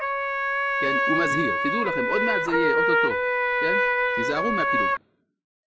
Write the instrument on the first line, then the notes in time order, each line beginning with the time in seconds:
trumpet
0.00 C#5
1.84 B4
2.51 A#4
3.09 B4
4.34 C#5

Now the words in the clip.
כן, הוא מזהיר, תדעו לכם, עוד מעט זה יהיה, אוטוטו, כן? תיזהרו מהפילוג.